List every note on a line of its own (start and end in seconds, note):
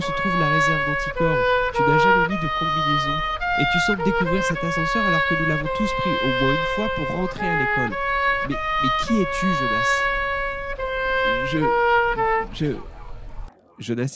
0.00 1.13 C#5
1.15 1.72 B4
1.74 2.29 A#4
2.29 3.39 D#5
3.39 3.96 F5
3.98 4.25 A#4
4.25 4.53 C5
4.54 5.64 C#5
5.64 7.34 C5
7.38 7.90 G#4
7.90 8.47 C#5
8.50 9.06 D#5
9.06 10.75 C#5
10.78 11.60 C5
11.60 12.16 A#4
12.16 12.44 A4